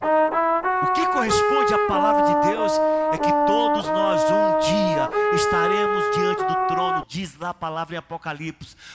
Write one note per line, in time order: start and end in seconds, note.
0.02 0.32 D#4
0.32 0.63 E4
0.63 1.27 F#4
1.29 1.92 G#4
1.92 2.56 D4
2.56 3.19 D#4
3.19 3.82 D4
3.83 5.11 D#4
5.12 6.38 G#4
6.38 7.02 F#4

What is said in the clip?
O que corresponde à palavra de Deus é que todos nós um dia estaremos diante do trono, diz lá a palavra em Apocalipse,